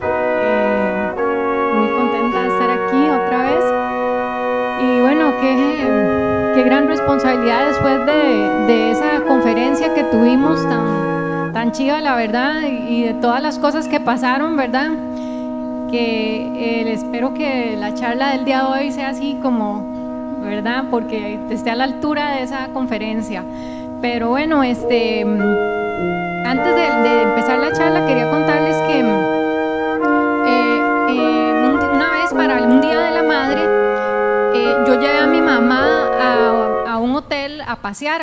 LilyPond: <<
  \new Staff \with { instrumentName = "trumpet" } { \time 4/4 \tempo 4 = 52 b'4 cis''2 dis''4~ | dis''2 e''4 fis''4 | gis''2 fis''2~ | fis''1~ |
fis''1~ | fis''2 f''2 | g''2 f''4 dis''8 f''8 | fis''2 f''4 dis''4 | }
  \new Staff \with { instrumentName = "horn" } { \time 4/4 fis'4. gis'8 ais'4 b'4~ | b'4 dis''4 cis''4 b'4~ | b'4 ais'4 b'2~ | b'1~ |
b'1~ | b'2. ais'4~ | ais'1 | gis'8 ais'8 c''4 cis''4 c''4 | }
  \new Staff \with { instrumentName = "trombone" } { \time 4/4 dis'4 cis'4 fis'2~ | fis'4 gis'2 fis'4 | e'8 dis'8 cis'4 dis'2~ | dis'1~ |
dis'1~ | dis'2. d'4 | dis'2 f'4 fis'8 f'8 | dis'4 gis'2 fis'4 | }
  \new Staff \with { instrumentName = "tuba" } { \time 4/4 b4 ais4 fis4 b4~ | b4 c'4 cis'4 dis'4 | e'4 e4 b2~ | b1~ |
b1~ | b4. ais8 gis8 f8 ais4 | dis4 dis'4 d'4 dis'8 cis'8 | c'8 ais8 gis4 cis'8 c'8 ais8 a8 | }
>>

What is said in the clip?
Eh, muy contenta de estar aquí otra vez. Y bueno, qué, qué gran responsabilidad después de, de, esa conferencia que tuvimos tan, tan chiva, la verdad, y de todas las cosas que pasaron, ¿verdad? Que eh, espero que la charla del día de hoy sea así como, ¿verdad? Porque esté a la altura de esa conferencia. Pero bueno, este, antes de, empezar la charla, quería contarles que eh, eh, una vez para un día de la madre, eh, yo llevé a mi mamá a, un hotel a pasear.